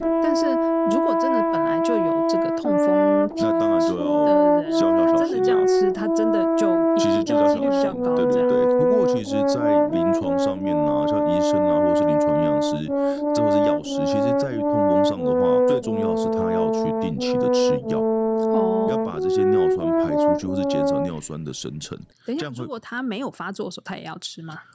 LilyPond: \new Staff \with { instrumentName = "horn" } { \time 4/4 \tempo 4 = 91 e'1 | d'4 e'4 d'4 e'4 | fis'4 e'2 d'8 cis'8 | b2 cis'8 d'8 e'8 cis'8 |
d'2.~ d'8 cis'8 | d'4 cis'4 d'4 b4 | a2 b4 a4~ | a4 fis'4 e'8 d'8 cis'4 | }